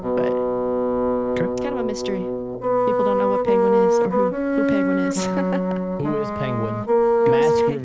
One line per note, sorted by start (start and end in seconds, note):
0.00 2.57 B2
2.60 3.44 B3
3.44 4.08 A#3
4.09 4.30 B3
4.30 5.15 C#4
5.15 6.00 F#3
6.04 6.86 G#3
6.86 7.71 A#3